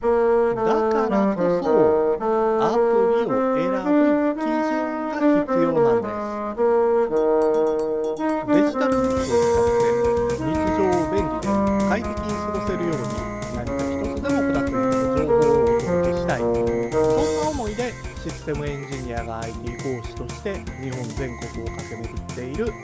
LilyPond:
\new Staff \with { instrumentName = "bassoon" } { \time 4/4 \tempo 4 = 110 ais4 a4 g8 f8 dis4 | a4 ais4 c'4 d'4 | dis'4. d'8 c'8 ais8 gis4 | ais4 dis2 dis'8 d'8 |
c'4 ais2 dis'4~ | dis'4 g4 gis2~ | gis4 cis4 cis'4 c'4 | ais4 f4 ais,4 dis4 | }